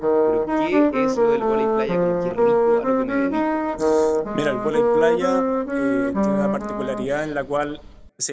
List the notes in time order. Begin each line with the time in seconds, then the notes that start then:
0.00 D#3
0.46 D#4
0.71 D4
0.92 C4
1.15 A#3
1.38 A3
1.87 F3
2.35 A#3
2.82 C4
3.06 C#4
3.30 D#4
3.78 D#3
4.24 G#3
4.72 A#3
5.19 C4
5.65 C#4
6.13 G3
6.58 G#3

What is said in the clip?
pero ¿qué es lo del volei playa como que rico a lo que me dedico? Mira, el volei playa eh, tiene una particularidad en la cual se